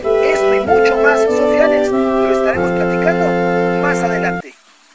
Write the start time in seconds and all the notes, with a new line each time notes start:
0.00 A3 G4 B4 E5
0.34 G3
0.65 A3 C4 A4 F5
0.95 E5
1.26 B3 D4 D5
1.60 G4
1.89 C4 E5
2.54 F3 A4 F5